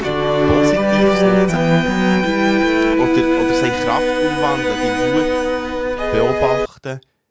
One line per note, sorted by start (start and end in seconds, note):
0.00 0.76 D3
0.00 0.75 D4
0.00 0.74 F#4
0.00 1.47 D5
0.74 1.11 G3
0.74 1.49 G4
0.74 6.66 B4
1.11 1.48 F#3
1.47 1.85 E3
1.47 2.23 B3
1.47 2.95 G5
1.87 2.24 F#3
2.23 2.61 G3
2.23 3.71 E4
2.62 2.97 A3
2.97 6.66 B3
2.97 5.96 F#5
3.71 5.93 D#4
5.98 6.66 G#4
5.98 6.66 D#5